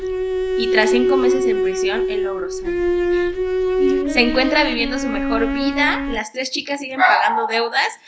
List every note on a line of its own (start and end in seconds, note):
0.00 2.64 F#4
2.64 3.34 F4
3.34 4.04 F#4
4.06 4.76 D#4
4.76 6.17 C#4